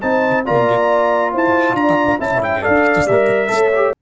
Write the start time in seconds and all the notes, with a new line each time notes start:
0.00 C4 D#4 C5 A5
0.45 A#3 F4 D5 A#5
1.32 E4 C5 A5
1.73 D4 D5 A#5
2.19 C#4 E4 E5 A5
2.42 G5
2.61 A4 D5 F5
2.67 D4
3.05 G3 A#4 E5
3.47 A3 A4 C#5
3.75 G4